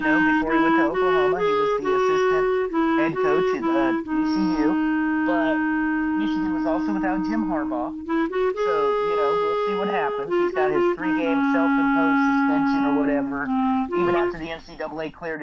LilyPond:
\new Staff \with { instrumentName = "clarinet" } { \time 4/4 \tempo 4 = 134 dis'4 e'4 fis'4 gis'4 | fis'2 e'4 fis'4 | e'4 dis'2.~ | dis'1~ |
dis'2 e'8 fis'8 gis'4~ | gis'2. f'8 fis'8 | f'8 dis'8 cis'2.~ | cis'2 c'4 f'4 | }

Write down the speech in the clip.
know, before he went to Oklahoma, he was the assistant head coach at uh, ECU, but Michigan was also without Jim Harbaugh. So, you know, we'll see what happens. He's got his three game self imposed suspension or whatever. Even right. after the NCAA cleared